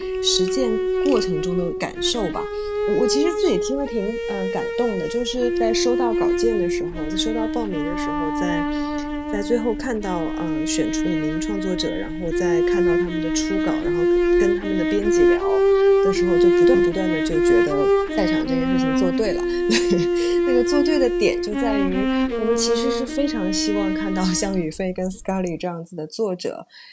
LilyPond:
\new Staff \with { instrumentName = "viola" } { \time 4/4 \tempo 4 = 78 fis'2~ fis'8 f'16 dis'16 gis'4~ | gis'4 ais'2 f'4~ | f'4 dis'4 d'2~ | d'4 dis'2. |
f'4 dis'4 f'4 dis'8 f'8 | g'4 f'4 dis'8 f'8 g'8 dis'8 | c'4 f'2. | cis'8 c'8 ais4 dis'2 | }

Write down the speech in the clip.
实践过程中的感受吧。我其实自己听了挺嗯感动的，就是在收到稿件的时候，在收到报名的时候，在在最后看到呃选出五名创作者，然后再看到他们的初稿，然后跟他们的编辑聊的时候，就不断不断的就觉得在场这件事情做对了。那个做对的点就在于，我们其实是非常希望看到 像宇飞跟 Scully 这样子的作者，